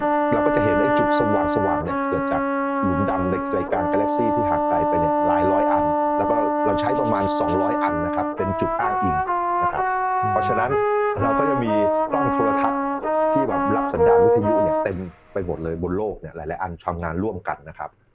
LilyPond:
\new Staff \with { instrumentName = "trombone" } { \time 4/4 \tempo 4 = 129 d'1 | cis'1 | d'1~ | d'1~ |
d'2 e'4 fis'4 | f'4 fis'2 gis'4 | cis'4 dis'4 cis'2 | dis'4 cis'4 ais4 dis'4 | }